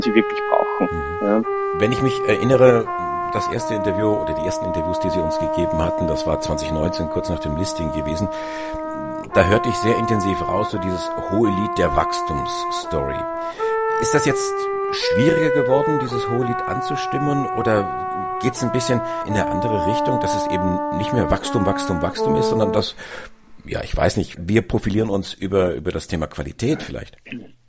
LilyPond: \new Staff \with { instrumentName = "trombone" } { \time 4/4 \tempo 4 = 84 gis'2 g'2 | f'4 dis'2.~ | dis'1~ | dis'4 f'2 e'4 |
f'2 e'4 a'4 | g'4 b'4 a'8 g'8 fis'4~ | fis'2 e'4 d'4~ | d'2 cis'4 a4 | }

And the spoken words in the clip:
sie wirklich brauchen. Mhm. Ja. Wenn ich mich erinnere, das erste Interview oder die ersten Interviews, die Sie uns gegeben hatten, das war 2019, kurz nach dem Listing gewesen, da hörte ich sehr intensiv raus, so dieses hohe Lied der Wachstumsstory. Ist das jetzt schwieriger geworden, dieses hohe Lied anzustimmen oder geht es ein bisschen in eine andere Richtung, dass es eben nicht mehr Wachstum, Wachstum, Wachstum ist, sondern dass, ja, ich weiß nicht, wir profilieren uns über, über das Thema Qualität vielleicht?